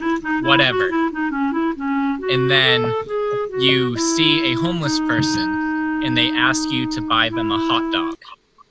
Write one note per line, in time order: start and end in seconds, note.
0.00 0.21 E4
0.22 0.42 D#4
0.42 0.63 E4
0.69 0.88 F#4
0.88 1.10 E4
1.12 1.30 D#4
1.30 1.51 C#4
1.51 1.73 E4
1.76 2.18 C#4
2.18 2.61 F#4
2.61 3.05 A4
3.06 3.48 G#4
3.48 3.92 F#4
3.92 4.79 E4
4.79 7.28 D#4
7.28 8.15 E4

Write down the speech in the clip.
whatever, and then you see a homeless person and they ask you to buy them a hot dog.